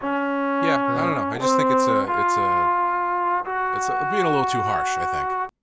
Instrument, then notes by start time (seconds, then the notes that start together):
trombone
0.01 C#4
1.40 C4
2.07 F4
3.45 F#4